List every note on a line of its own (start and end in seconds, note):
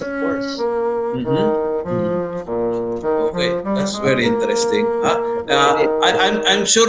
0.00 0.57 C#4
0.57 1.18 A#3
1.24 1.83 D#3
1.83 2.44 F3
2.45 3.02 A#2
3.02 3.32 D#3
3.33 3.63 F3
3.63 3.91 G3
3.91 4.22 G#3
4.22 5.43 A#3
5.46 6.67 D#3